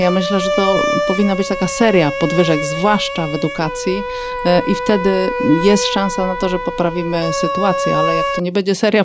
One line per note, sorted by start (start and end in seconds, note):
0.01 1.20 D5
1.20 3.60 C#5
3.62 7.21 B4
7.21 8.39 C#5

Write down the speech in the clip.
Ja myślę, że to powinna być taka seria podwyżek, zwłaszcza w edukacji i wtedy jest szansa na to, że poprawimy sytuację, ale jak to nie będzie seria